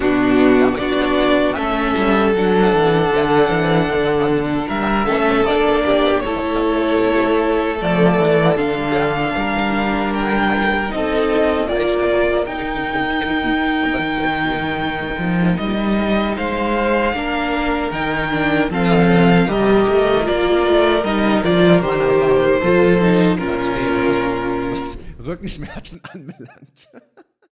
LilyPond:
<<
  \new Staff \with { instrumentName = "violin" } { \time 4/4 \tempo 4 = 77 fis'4 d''4 e''4 fis''4~ | fis''2 e''4 d''4 | cis''2 d''4 f''4~ | f''4 g''4 dis''4 d''4 |
g''1 | dis''4 f''2 g''4 | f''4 dis''4 d''4 dis''8 d''8 | c''2 ais'2 | }
  \new Staff \with { instrumentName = "violin" } { \time 4/4 d'4 fis'4 a'2~ | a'2 ais'8 a'4 g'8 | a'1 | ais'2 a'4 ais'4~ |
ais'1~ | ais'4 c''4 ais'2 | a'4 ais'2.~ | ais'4 a'4 f'2 | }
  \new Staff \with { instrumentName = "viola" } { \time 4/4 b4 d'4 cis'4 d'4~ | d'2~ d'8 cis'8 d'4 | e'2 a4 d'4~ | d'2 dis'4 f'4 |
dis'1~ | dis'2 d'4 dis'8 d'8 | c'4 g'4 f'4 dis'8 f'8 | g'4 f'8 dis'8 cis'2 | }
  \new Staff \with { instrumentName = "cello" } { \time 4/4 b,4 b4 a8 g8 fis8 e8 | d8 e8 d4 g8 a8 ais4 | a2 f8 e8 d4 | g2 c'4 ais4 |
dis'2 dis4. f8 | g4 gis4 ais4 dis4 | f4 g8 a8 ais8 a8 g8 f8 | dis4 f4 ais,2 | }
>>